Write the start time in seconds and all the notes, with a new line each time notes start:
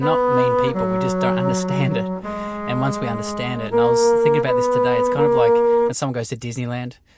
0.00 B3
0.73 F#3
2.22 G#3
3.70 A#3
4.45 B3
5.16 A#3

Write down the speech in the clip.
not mean people, we just don't understand it. And once we understand it, and I was thinking about this today, it's kind of like when someone goes to Disneyland